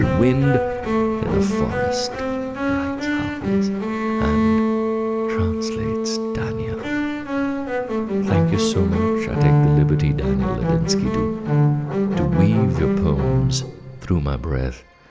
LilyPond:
\new Staff \with { instrumentName = "double bass" } { \time 4/4 \tempo 4 = 141 c'4 b4 a4 g8 a8 | b4 c'4 cis'4 d'4 | g4 a2.~ | a1 |
d'4 cis'4 b8 a8 g8 e8 | a8 g8 a4 d2 | g8 fis8 e8 g8 a4 d4 | g8 f8 e8 c8 g4 c4 | }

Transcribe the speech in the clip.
wind in a forest, writes Hafiz and translates Daniel. Thank you so much. I take the liberty, Daniel Ladinsky, to, to weave your poems through my breath